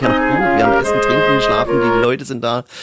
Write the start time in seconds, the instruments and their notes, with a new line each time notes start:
0.00 bassoon C4, clarinet D#4, oboe D#5, flute G#5
0.20 oboe G#4
0.39 bassoon C#4, clarinet F4, flute F5
0.62 clarinet G4, oboe A#4
0.83 bassoon G#3, clarinet G#4, oboe C5, flute D#5
1.64 bassoon A#3, clarinet F4, oboe A#4, flute C#5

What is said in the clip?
ja noch gut. Wir haben Essen, Trinken, geschlafen, die Leute sind da.